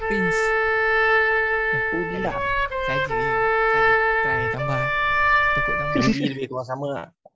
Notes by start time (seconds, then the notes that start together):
0.00 A4
2.30 C#5
2.70 C5
3.09 A4
4.57 D5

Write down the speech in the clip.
Prince. Eh, Oh, lah. ada. Saja je. Saja try tambah. Tokok tambah. Tinggi lebih kurang sama lah.